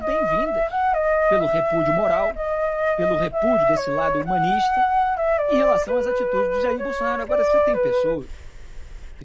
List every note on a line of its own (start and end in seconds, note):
0.00 0.45 D#5
0.45 0.69 E5
0.70 0.93 F#5
0.93 1.39 D#5
1.39 2.33 E5
2.35 3.29 D#5
3.32 3.76 E5
3.76 4.23 C#5
4.24 5.16 F#5
5.16 5.38 E5
5.38 5.85 D5
5.87 6.78 B4
6.78 7.25 C#5
7.28 7.73 D5
7.73 8.20 B4